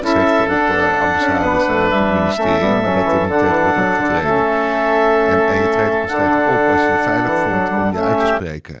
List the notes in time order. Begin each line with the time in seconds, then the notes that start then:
0.00 C#4 E4 A4 E5
0.48 D4 F#5
1.20 C#4
1.41 B3 B4
1.68 A3
1.90 G3 E5
2.36 A3 C#4 A4
2.60 G3 B3
2.82 F#3 C#4
3.04 E3
3.28 D3 D4 F#5
3.48 E3
3.76 F#3
3.98 D3
4.22 A3 C#4 E5
6.07 D3 D4 F#5
7.25 E3
7.50 F#3
7.70 G3
7.92 A3 C#4 E5
8.18 G4